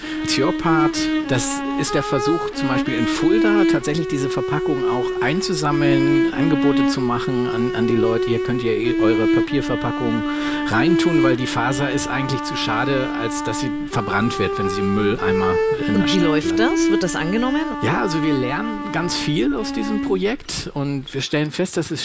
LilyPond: \new Staff \with { instrumentName = "viola" } { \time 4/4 \tempo 4 = 95 dis'4 e'8 dis'8 cis'4 gis'4 | cis'8 dis'8 e'4 fis'2~ | fis'4 e'4 cis'4 fis'4~ | fis'2 e'4 d'4~ |
d'4 e'4 d'2~ | d'2 g'2 | a'4 d'4 e'4 d'4~ | d'2. cis'4 | }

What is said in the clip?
It's Your Part, das ist der Versuch, zum Beispiel in Fulda tatsächlich diese Verpackung auch einzusammeln, Angebote zu machen an, an die Leute. Hier könnt ihr eh eure Papierverpackung reintun, weil die Faser ist eigentlich zu schade, als dass sie verbrannt wird, wenn sie im Mülleimer in Und der wie Stadt läuft landet. das? Wird das angenommen? Ja, also wir lernen ganz viel aus diesem Projekt und wir stellen fest, dass es